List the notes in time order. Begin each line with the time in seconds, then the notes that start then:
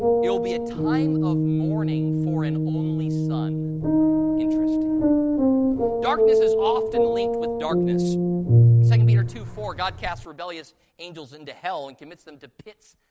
0.00 A#3
0.75 D#3
3.84 D#4
5.00 D4
5.37 C4
5.79 A#3
6.15 A3
6.93 A#3
7.69 F3
8.48 A#2